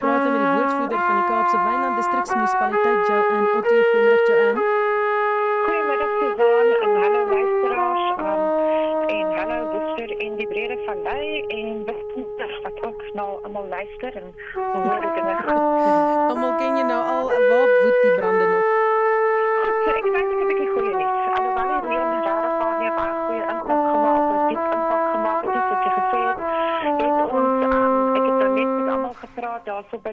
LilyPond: \new Staff \with { instrumentName = "trombone" } { \time 4/4 \tempo 4 = 66 cis'4 f'4. fis'8 gis'4 | ais'4 gis'2 ais'8 gis'8 | g'8 f'8 dis'2 gis'4~ | gis'1 |
fis'8 e'8 d'4 e'4 b'4 | a'2 g'4 fis'4 | e'2 d'4 e'4 | fis'4 e'8 d'8 c'2 | }